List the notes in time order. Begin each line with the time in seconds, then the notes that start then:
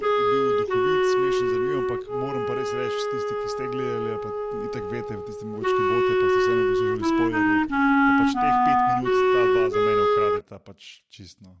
0.01 G#4
0.67 F#4
2.03 G#4
5.61 F#4
6.99 E4
7.30 D#4
7.69 C#4
8.33 B3
9.02 F#4
9.70 G#4